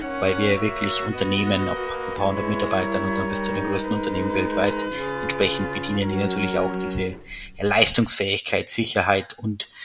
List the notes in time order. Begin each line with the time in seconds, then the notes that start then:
0.00 A#3 C#4 C#5 F#5
0.55 F#4 E5
1.10 B3 B4 D#5
1.63 A#3
2.18 G#3 E4 C#5
2.72 G3 A#4
3.28 D#4
3.82 G#3 B4
4.90 C#3 F4 G#4
6.00 F#3 C#4 F#4 A#4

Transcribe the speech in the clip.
weil wir wirklich Unternehmen ab ein paar hundert Mitarbeitern und dann bis zu den größten Unternehmen weltweit entsprechend bedienen, die natürlich auch diese Leistungsfähigkeit, Sicherheit und